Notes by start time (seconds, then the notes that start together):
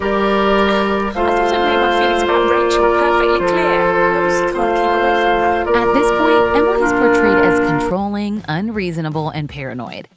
0.00 G3 G4 A#4 D5
1.13 A3 F4 C5 F5
2.27 A#3 D5
2.81 A#4
3.39 F3 A4 C5
4.53 A3 C5 F5
5.65 A#3 A#4 D5
6.79 D4 F4 A#4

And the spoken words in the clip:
I thought I'd made my feelings about Rachel perfectly clear. You obviously can't keep away from her. At this point, Emily is portrayed as controlling, unreasonable, and paranoid.